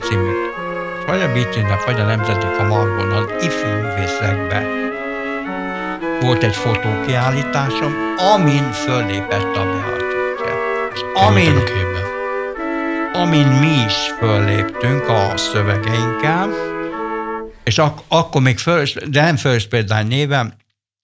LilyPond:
<<
  \new Staff \with { instrumentName = "trumpet" } { \time 4/4 \tempo 4 = 110 cis''2 dis''2 | f''4 cis''4 dis''4 f''4 | dis''4 e''4 fis''4 gis''4 | fis''4 e''4 cis''4 fis''4~ |
fis''2 d''4 e''4 | d''2. e''4 | fis''2 e''4 d''4 | e''8 d''8 cis''4 b'4 cis''4 | }
  \new Staff \with { instrumentName = "trumpet" } { \time 4/4 ais'8 c''8 cis''2 c''8 ais'8 | c''4 ais'4 gis'2~ | gis'2 a'4 b'4~ | b'2 a'2~ |
a'8 b'8 cis''4 b'4 cis''4 | b'2. a'4~ | a'2. b'4~ | b'4 a'4 gis'4 a'4 | }
  \new Staff \with { instrumentName = "viola" } { \time 4/4 f'4 gis'4 ais'4 gis'4 | f'2 dis'4 cis'4~ | cis'16 c'8. cis'4. dis'8 e'4 | d'8 cis'8 b4 e'4 d'4~ |
d'4 cis'4 fis'4 g'4 | fis'2 g'4 e'4 | d'2 e'4 fis'4 | e'1 | }
  \new Staff \with { instrumentName = "bassoon" } { \time 4/4 ais4 f4 fis4 gis4 | a4 ais4 c'4 cis'4 | gis4 cis4 fis4 e4 | b8 a8 gis4 a4 d4 |
d'4 ais4 b4 ais4 | b2. cis'4 | d'2 cis'4 b8 a8 | gis4 a4 e4 a4 | }
>>